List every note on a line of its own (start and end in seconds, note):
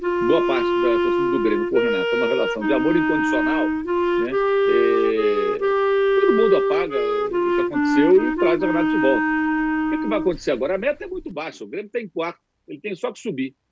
0.00 1.71 F4
1.72 2.58 A#4
2.58 3.84 D#4
3.84 4.27 F4
4.29 5.14 G4
5.14 5.57 G#4
5.59 6.87 G4
6.87 7.30 G#4
7.30 7.70 F4
7.70 8.13 D4
8.14 8.35 D#4
8.36 8.57 F4
8.58 10.29 D#4